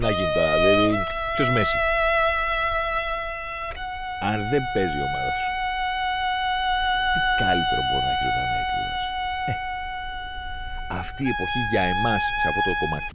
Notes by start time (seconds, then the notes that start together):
0.02 D#5
0.92 E5
3.75 F#5
11.23 G#5